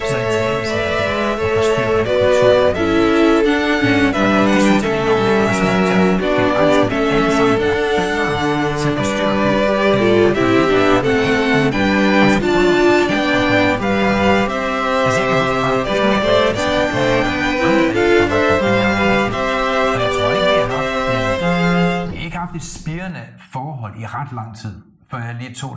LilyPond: <<
  \new Staff \with { instrumentName = "violin" } { \time 4/4 \tempo 4 = 87 e''2. d''4 | e''4 fis''4 e''8 fis''16 g''16 e''4~ | e''4 d''4 e''4 fis''4~ | fis''4 d''2 e''4 |
fis''4 g''4 a''4 g''4 | f''4 e''2 d''4 | g''2 f''8 e''8 f''4 | e''4 d''4 e''4 f''4 | }
  \new Staff \with { instrumentName = "violin" } { \time 4/4 cis''4 d''4 cis''4 b'4 | a'2 b'4 a'4 | ais'4 fis'8 d'8 a'2~ | a'4 b'4. a'8 g'4 |
a'4 b'4 d''2 | b'4 c''2 b'8 c''8 | d''8 c''8 b'4 a'8 c''4 b'8 | c''4 d''4 c''2 | }
  \new Staff \with { instrumentName = "viola" } { \time 4/4 a'4 b'4 a'4 fis'4 | e'4 d'8 cis'8 d'4 cis'4~ | cis'4 d'8 g'8 cis'4 d'4~ | d'2 g'8 f'8 e'8 d'8 |
c'4 d'4 f'4 d'4 | g'1 | d'4. e'8 f'8 a'8 g'4~ | g'2. gis'4 | }
  \new Staff \with { instrumentName = "cello" } { \time 4/4 a4. gis8 a4 b4 | cis'4 d'4 g4 a8 g8 | fis4 b4 a4 d'4 | d4 g2 c'8 b8 |
a4 g4 d'4 b4 | g4 c'4 c4 g8 a8 | b8 a8 b8 c'8 d'4 g4 | c'4 b4 c'4 f4 | }
>>